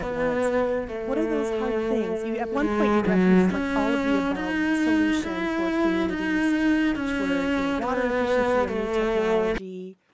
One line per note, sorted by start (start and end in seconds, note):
0.01 0.88 B3
0.88 2.60 A3
2.60 3.04 G#3
3.06 3.50 F#3
3.50 4.35 C#4
4.35 5.22 D#4
5.23 6.09 E4
6.09 6.95 D#4
6.95 7.82 C#4
7.82 8.68 B3
8.68 9.55 A3